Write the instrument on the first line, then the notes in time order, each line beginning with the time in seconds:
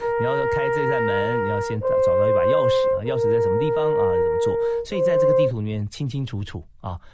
horn
0.00 A#4
1.81 C5
3.04 A#4
4.91 C5